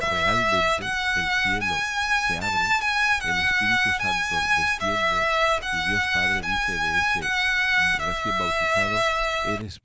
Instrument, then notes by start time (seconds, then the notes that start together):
violin
0.00 E5
0.81 F#5
1.60 G#5
2.41 A5
2.81 G#5
3.20 F#5
3.99 G#5
4.80 E5
5.61 F#5
6.42 G#5
7.21 F#5
7.99 E5